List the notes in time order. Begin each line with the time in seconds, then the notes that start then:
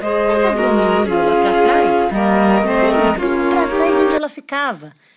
0.00 G#3 G#4 C5 D#5
0.54 F#4 A#4
1.04 C#4 F4 G#4 F5
2.11 G3 A#3 A#4 D#5
2.62 A3 C4 C5
2.91 A#4
3.17 A#3 C#4 F4 C#5
3.67 D#4 G4